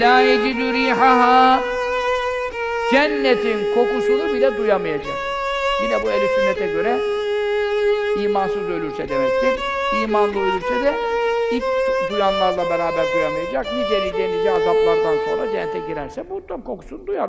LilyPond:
\new Staff \with { instrumentName = "violin" } { \time 4/4 \tempo 4 = 119 gis'4 ais'2 b'4~ | b'4 ais'4 gis'2~ | gis'2 cis''2 | c''4 gis'2.~ |
gis'2 c''4 cis''4 | gis'8 ais'8 b'8 ais'4. c''4 | d''4 c''2 d''4 | a'1 | }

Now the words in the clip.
la yecidü Cennetin kokusunu bile duyamayacak. Yine bu eli sünnete göre imansız ölürse demektir. İmanlı ölürse de ilk duyanlarla beraber duyamayacak. Nice nice nice azaplardan sonra cennete girerse bu da kokusunu duyar